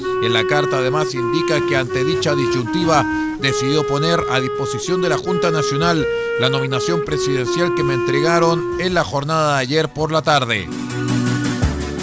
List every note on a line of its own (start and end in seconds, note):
0.00 1.11 F#4
1.12 1.86 F4
1.86 2.23 F#4
2.25 2.62 F4
2.62 3.36 D#4
3.38 4.83 G#4
4.83 5.20 F#4
5.22 5.95 G#4
5.95 6.68 A#4
6.68 7.05 G#4
7.07 7.42 F#4
7.42 8.91 F4